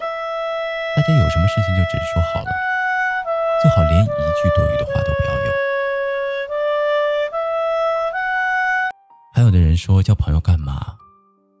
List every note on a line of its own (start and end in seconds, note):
0.00 2.43 E5
2.44 3.24 F#5
3.24 4.05 E5
4.05 4.86 D5
4.86 6.48 C#5
6.48 7.29 D5
7.31 8.12 E5
8.12 8.91 F#5